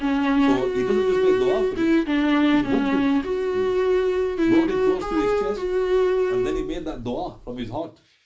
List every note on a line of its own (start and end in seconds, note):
0.00 0.57 C#4
0.57 1.75 F#4
1.76 2.06 E4
2.06 2.64 D4
2.64 3.22 C#4
3.24 4.37 F#4
4.37 4.67 E4
4.69 4.98 F#4
5.01 5.56 G#4
5.56 6.74 F#4